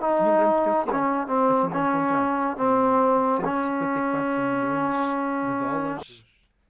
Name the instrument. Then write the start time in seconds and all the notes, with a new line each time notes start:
trombone
0.00 D#4
0.91 C#4
1.27 C4
1.72 C#4
2.56 C4
3.44 C#4